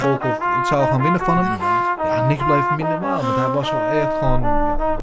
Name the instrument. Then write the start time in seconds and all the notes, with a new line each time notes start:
trombone
0.00 C#4
0.21 D#4
0.40 F4
0.78 D#4
0.99 F4
1.19 F#4
1.60 F4
1.97 D#4
2.39 F4
2.82 D#4
3.01 C#4
3.21 C4
3.61 D#4
4.41 D4
4.78 D#4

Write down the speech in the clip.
Volkov het zou gaan winnen van hem. inderdaad. Ja, niks bleef minder waar. Want hij was wel echt gewoon, ja,